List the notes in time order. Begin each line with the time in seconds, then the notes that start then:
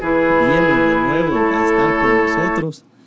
0.00 E3 E4 G#4 B4
1.30 A3 A4 C#5